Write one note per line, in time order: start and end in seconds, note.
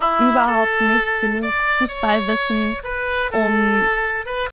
0.00 0.47 E4
0.47 1.42 A4
1.42 1.87 D5
1.87 2.82 C#5
2.83 3.31 B4
3.31 4.25 A4
4.25 4.49 B4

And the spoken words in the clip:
überhaupt nicht genug Fußballwissen, um